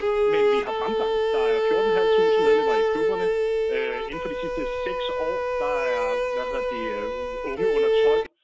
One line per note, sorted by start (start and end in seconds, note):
0.00 0.66 G#4
0.66 4.11 A4
4.11 7.56 B4
7.56 8.25 A4